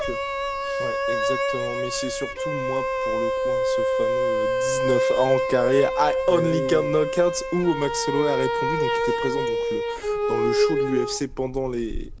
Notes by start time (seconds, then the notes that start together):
0.00 C#5
2.35 C5
7.63 A#4
10.01 G#4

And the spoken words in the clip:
que. Ouais, exactement. Mais c'est surtout, moi, pour le coup, hein, ce fameux 19 A en carrière, I only can knockouts, où Max Holloway a répondu, donc qui était présent donc, le, dans le show de l'UFC pendant les,